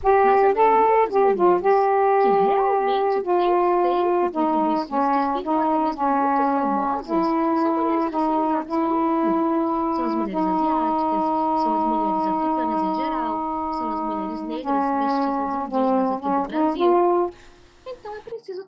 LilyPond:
\new Staff \with { instrumentName = "saxophone" } { \time 4/4 \tempo 4 = 111 g'4 a'4 g'8 f'8 g'4~ | g'2 f'2 | dis'4 cis'4 dis'4 cis'4~ | cis'4 e'2 dis'4 |
e'2. dis'4~ | dis'1~ | dis'2. cis'4~ | cis'4 c'4 cis'8 dis'8 f'4 | }